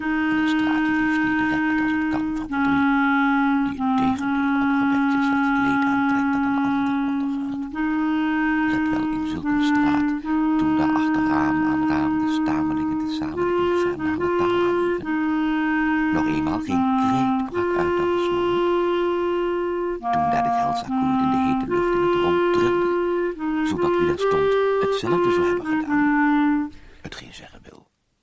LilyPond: \new Staff \with { instrumentName = "clarinet" } { \time 4/4 \tempo 4 = 72 dis'2. cis'4~ | cis'8 c'8 cis'2.~ | cis'4~ cis'16 dis'2 d'8.~ | d'16 dis'2.~ dis'8. |
f'8. dis'16 f'4 dis'2 | c'4 f'2. | ais4 c'4 f'2 | dis'8 f'8 g'4 f'8. dis'16 d'4 | }